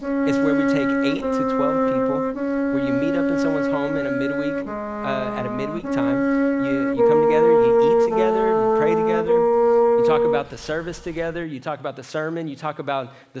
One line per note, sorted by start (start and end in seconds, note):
0.00 1.15 C#4
1.20 2.34 C4
2.34 4.65 C#4
4.65 5.81 G#3
5.82 6.96 C#4
6.96 8.09 A#3
8.09 9.24 A3
9.25 10.41 A#3